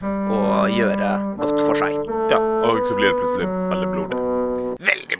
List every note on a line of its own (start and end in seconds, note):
0.01 1.36 G3
1.36 2.05 D3
2.06 2.71 A3
2.71 3.39 B3
3.41 4.07 F#3
4.07 4.75 B2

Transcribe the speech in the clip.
og gjøre godt for seg. ja. Og så blir det plutselig veldig blodig. Veldig